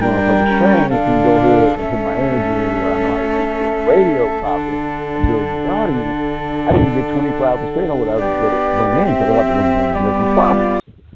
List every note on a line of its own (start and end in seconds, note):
0.00 0.89 G3
0.00 0.45 D4
0.00 0.88 A#4
0.00 0.88 G5
0.48 0.91 C#4
0.89 1.77 D3
0.89 1.78 D4
0.89 8.17 A4
0.89 1.77 F5
1.77 4.42 A3
1.77 4.43 C#4
1.77 4.43 E5
4.42 8.17 D3
4.42 9.04 D4
4.42 8.17 F#5
8.17 9.06 B3
8.17 10.40 G4
8.17 9.05 D5
9.04 9.92 C4
9.04 9.94 C4
9.04 9.93 E5
9.93 10.80 G3
9.93 10.80 B3
9.93 10.80 D5
10.40 10.80 F4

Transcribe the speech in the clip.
motherfuckers trained, and go ahead and put my energy into what I know how to do, getting the radio popping and building this audience. I need to get twenty five percent of what I go bring in because I'm about to go bring to some sponsors.